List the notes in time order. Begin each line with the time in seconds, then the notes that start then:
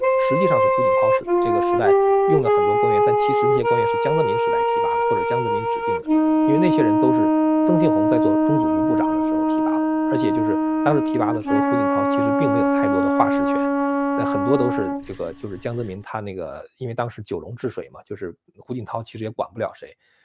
0.00 C5
1.22 F4
1.81 G4
2.41 G#4
3.61 A#4
6.02 D#4
11.41 C#4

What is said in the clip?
实际上是胡锦涛时这个时代用了很多官员，但其实那些官员是江泽民时代提拔的，或者江泽民指定的，因为那些人都是曾庆红在做中组部部长的时候提拔的，而且就是当时提拔的时候，胡锦涛其实并没有太多的话事权，那很多都是这个就是江泽民他那个，因为当时九龙治水嘛，就是胡锦涛其实也管不了谁，